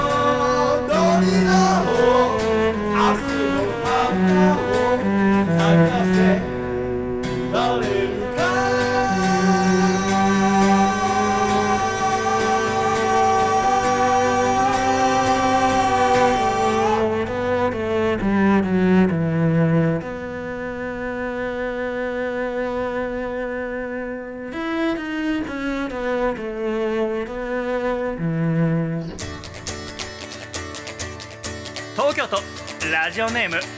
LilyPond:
\new Staff \with { instrumentName = "cello" } { \time 4/4 \tempo 4 = 66 b4 fis4 b8 a8 gis8 cis'8 | ais8 fis8 b8 g8 e8 fis8 b,4~ | b,4 b4 fis4 g4 | gis4 a2 b4 |
c'4. b8 a4 b8 a8 | g8 fis8 e4 b2~ | b2. e'8 dis'8 | cis'8 b8 a4 b4 e4 | }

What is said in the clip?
どりだを明日の花を咲かせられるか？東京都ラジオネーム